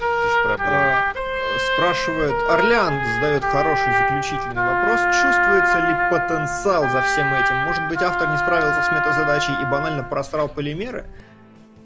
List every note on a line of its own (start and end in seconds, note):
0.00 0.57 A#4
0.57 1.14 G4
1.14 2.27 C5
2.28 2.85 A#4
2.85 3.41 G#4
3.41 4.54 G4
4.54 6.80 F4
6.80 7.93 G4
7.93 10.20 F4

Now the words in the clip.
Без проблем. А, спрашивает, Орлеан задает хороший заключительный вопрос. Чувствуется ли потенциал за всем этим? Может быть, автор не справился с метазадачей и банально просрал полимеры?